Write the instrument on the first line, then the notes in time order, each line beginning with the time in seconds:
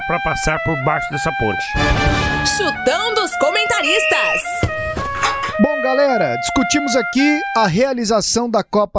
trumpet
0.00 G5
0.55 E5
0.82 F5
1.12 G5
1.66 G#5
1.95 G5
2.20 G#5
2.74 F#5
3.31 F5
3.85 D#5
4.44 F5
4.67 D#5
4.96 C#5
5.51 D#5
6.07 F5
7.17 G5